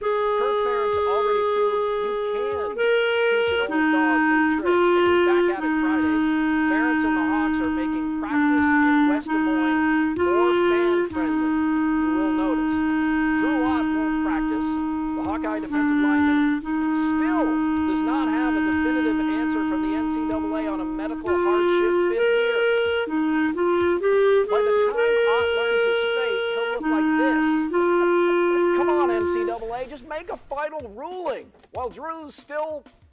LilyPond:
\new Staff \with { instrumentName = "clarinet" } { \time 4/4 \tempo 4 = 65 gis'2. ais'4 | dis'4 f'4 dis'2~ | dis'4 d'4 dis'4 f'4 | dis'1~ |
dis'4 d'4 dis'2~ | dis'2. f'4 | ais'4 dis'8 f'8 g'8 gis'8 ais'4~ | ais'4 dis'4 f'2 | }